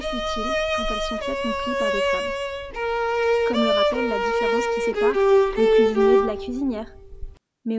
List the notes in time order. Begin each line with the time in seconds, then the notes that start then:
0.00 D#5
1.20 C#5
2.74 A#4
3.53 D5
3.92 A#4
4.94 G#4
5.13 G4
5.56 A4
5.94 G4